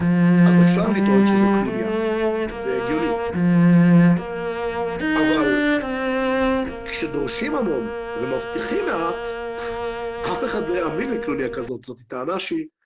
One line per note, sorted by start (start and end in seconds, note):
0.00 0.82 F3
0.84 1.66 G3
1.66 2.49 A3
2.50 3.33 A#3
3.33 4.17 F3
4.17 5.00 A#3
5.00 5.39 D#4
5.39 5.81 D4
5.81 6.64 C4
6.68 11.68 A#3